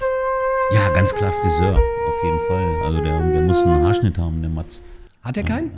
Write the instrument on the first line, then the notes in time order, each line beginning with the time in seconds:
flute
0.00 C5
1.12 G#4
1.74 A#4
2.93 G#4
3.19 F#4
3.48 F4